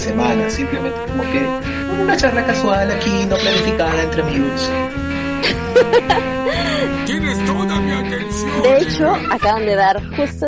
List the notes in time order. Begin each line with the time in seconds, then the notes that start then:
0.00 A3
0.54 A#3
1.08 C4
1.62 C#4
2.19 C4
2.75 A#3
3.27 A3
3.80 A#3
4.37 C4
4.91 C#4
5.46 A#3
5.99 C4
6.56 C#4
7.08 G3
8.18 G#3
8.73 D#3